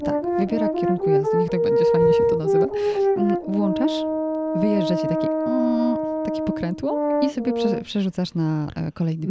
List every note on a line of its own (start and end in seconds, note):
0.00 0.22 D4
0.22 0.47 F4
0.49 0.73 D#4
0.73 0.97 F4
0.99 1.23 G4
1.23 1.48 A4
1.48 2.43 A#4
2.43 2.68 G4
2.70 2.94 G#4
2.94 3.16 G4
3.16 3.41 F4
3.42 6.85 D#4
6.85 7.35 D4
7.36 7.85 A#3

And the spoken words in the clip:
tak, wybierak kierunku jazdy, niech tak będzie, fajnie się to nazywa. Mm, Włączasz, wyjeżdża ci takie, mm, takie pokrętło i sobie prze, przerzucasz na e, kolejny bieg.